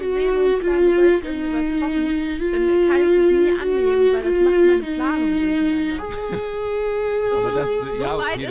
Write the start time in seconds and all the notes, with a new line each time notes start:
0.00 F#4
0.62 F4
1.22 D#4
2.39 F4
3.60 F#4
4.22 F4
4.82 D#4
5.98 G#4